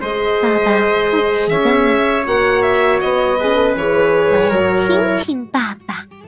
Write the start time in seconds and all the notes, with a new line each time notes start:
0.00 G#3 G#4 C5 D#5
1.48 C#4 C#5 E5
2.25 A#3 F#4 F#5
2.61 E5
3.00 B3 D#5
3.39 G#4 B4
3.55 A4
3.75 E3 G#4 C#5
4.49 F#3 F#4 A#4
4.88 E4